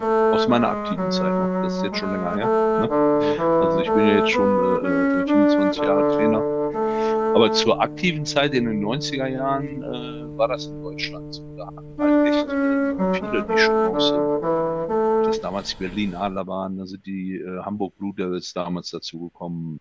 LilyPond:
\new Staff \with { instrumentName = "bassoon" } { \time 4/4 \tempo 4 = 125 a4 gis4 fis2 | gis4 a4 d4 e4 | a4 b4 cis'4 d'4 | d2 a2 |
d1~ | d1~ | d4 d'4 cis'4 fis8 gis8 | a4 d4 e4 a4 | }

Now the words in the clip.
aus meiner aktiven Zeit noch. Das ist jetzt schon länger her. Ne? Mhm. Also ich bin ja jetzt schon äh, 25 äh, Jahre Trainer aber zur aktiven Zeit in den 90er Jahren äh, war das in Deutschland so. Da hatten halt echt ähm, viele die Chance, ob das damals Berlin Adler waren, da sind die äh, Hamburg Blue Devils damals dazugekommen,